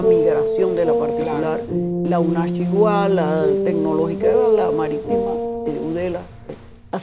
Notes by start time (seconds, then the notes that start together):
0.00 A3
0.83 A#3
1.70 F3
3.38 G3
4.19 A3
5.07 A#3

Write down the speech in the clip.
migración de la particular, la UNACH igual, la tecnológica, la marítima, eh, UDELA, eh, las